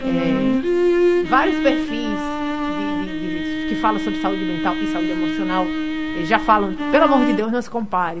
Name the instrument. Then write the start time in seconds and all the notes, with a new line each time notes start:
viola
0.00 C4
0.62 F4
1.24 D#4
1.87 D4
3.06 D#4
6.78 D4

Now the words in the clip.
É, vários perfis de, de, de, que falam sobre saúde mental e saúde emocional eh, já falam, pelo amor de Deus, não se compare.